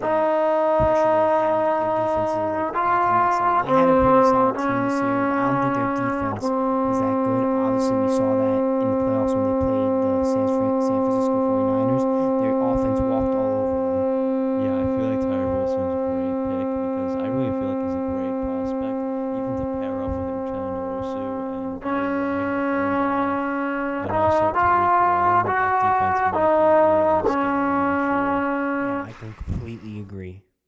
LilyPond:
\new Staff \with { instrumentName = "trombone" } { \time 4/4 \tempo 4 = 66 dis'2. f'4 | c'4 cis'2 c'4~ | c'1~ | c'1~ |
c'1~ | c'1 | cis'2~ cis'8 dis'8 f'4 | fis'4 dis'4 cis'2 | }